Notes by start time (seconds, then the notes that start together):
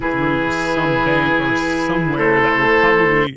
0.00 E3 E4 G#4 B4
2.17 A3 A4 C5